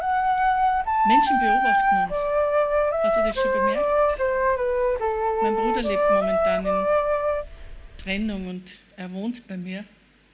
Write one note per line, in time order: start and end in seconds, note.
0.00 0.83 F#5
0.85 1.26 A5
1.26 2.08 G5
2.09 2.91 D5
2.91 3.32 E5
3.35 3.74 C5
3.74 4.15 D5
4.18 4.56 C5
4.56 4.97 B4
4.99 5.82 A4
5.83 6.20 D5
6.20 6.62 E5
6.63 7.46 D5